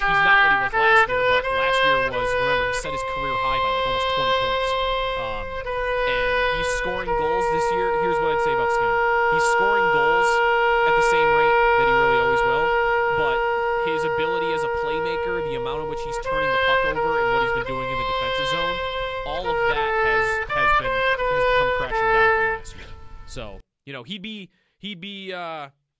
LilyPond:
\new Staff \with { instrumentName = "oboe" } { \time 4/4 \tempo 4 = 85 g'4 a'8 b'8 c''4 b'4 | c''1 | b'2 ais'2~ | ais'1~ |
ais'1~ | ais'2. c''4 | ais'4 c''2~ c''8 ais'8 | a'4 d''8 c''8 b'4 a'4 | }